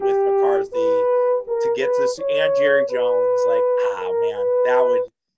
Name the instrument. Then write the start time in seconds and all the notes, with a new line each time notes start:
horn
0.00 G4
0.72 B4
1.47 A#4
1.79 B4
2.18 C#5
2.88 B4
3.98 A#4
4.34 B4